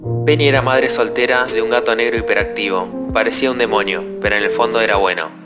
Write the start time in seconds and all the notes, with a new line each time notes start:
0.03 A#2
0.73 A#3
1.49 A3
2.19 A#3
2.91 C4
3.66 G3
4.38 A3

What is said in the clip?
Penny era madre soltera de un gato negro hiperactivo. Parecía un demonio, pero en el fondo era bueno.